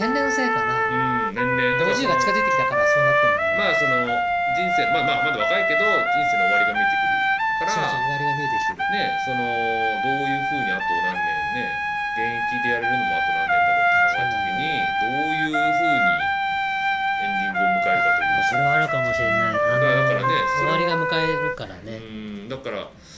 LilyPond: \new Staff \with { instrumentName = "trumpet" } { \time 4/4 \tempo 4 = 89 a'2 b'4 c''4 | d''4 e''4 f''2 | e''4 f''4 g''4 a''4~ | a''4 g''2. |
a''8 gis''2~ gis''8 g''4 | f''4 g''2 f''4 | g''2 f''4 g''8 f''8 | e''4 d''4 c''4 b'4 | }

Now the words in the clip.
年齢のせいかな、うん年々だからそ50のが近づいてきたからそうなってんのかな、まあその人生まあまあまだ若いけど人生の終わりが見えてくる からそうそう終わりが見えてきてる。ねそのどういうふうにあと何年ね現役でやれるのもあと何年だろうって考えた時にどういうふうにエンディングを迎えるかという。まあそれはあるかもしれない、あのだからだからね終わりが迎えるからうね、んだから